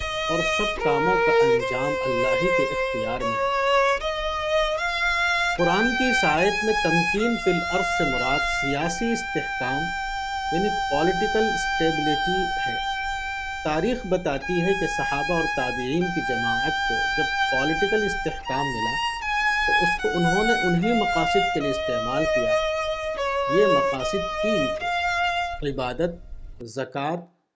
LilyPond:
\new Staff \with { instrumentName = "violin" } { \time 4/4 \tempo 4 = 75 dis''4 ais'4 c''2 | cis''4 dis''4 f''4 g''4 | gis''4 f''2 g''4~ | g''1~ |
g''2 gis''2 | g''2. ais''4 | gis''4 fis''4 f''4 dis''4~ | dis''4 cis''4 dis''4 f''4 | }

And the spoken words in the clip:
اور سب کاموں کا انجام اللہ ہی کے اختیار میں ہے۔ قرآن کی آیت میں تمکین فی الارض سے مراد سیاسی استحکام یعنی پولیٹیکل اسٹیبلٹی ہے۔ تاریخ بتاتی ہے کہ صحابہ اور تابعین کی جماعت کو جب پولیٹیکل استحکام ملا، تو اس کو انہوں نے انہی مقاصد کے لیے استعمال کیا ہے۔ یہ مقاصد تین تھے۔ عبادت، زکوٰۃ،